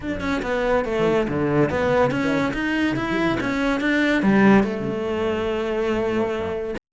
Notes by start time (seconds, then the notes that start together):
0.01 D4
0.20 C#4
0.42 B3
0.85 A3
1.28 D3
1.70 B3
2.10 C#4
2.53 D#4
2.96 E4
3.40 C#4
3.80 D4
4.22 G3
4.63 A3